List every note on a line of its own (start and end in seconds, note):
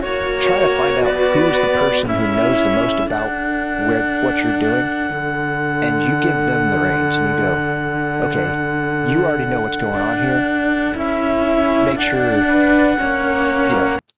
0.00 1.05 A#3
0.00 2.03 F#4
0.00 1.03 C#5
0.00 1.02 C#5
1.02 2.06 B3
1.02 2.04 B4
1.02 2.04 D5
2.04 3.07 C#4
2.04 3.06 E4
2.04 12.46 A4
2.04 3.09 E5
3.06 10.94 D4
3.06 5.10 D4
3.06 10.97 F#5
5.10 9.93 D3
9.93 10.95 D4
10.94 11.96 C#4
10.94 11.96 E4
10.94 11.96 E5
11.96 12.97 D4
11.96 13.99 F#5
12.48 12.99 B4
12.97 13.99 A#3
12.97 13.99 C#4
12.97 13.99 C#5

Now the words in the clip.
try to find out who's the person who knows the most about where what you're doing and you give them the reins and you go, "Okay, you already know what's going on here. Make sure you know,